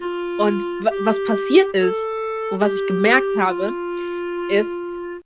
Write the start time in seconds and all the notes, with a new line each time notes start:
0.00 F4
0.87 G4
1.78 A4
2.60 G4
3.46 F4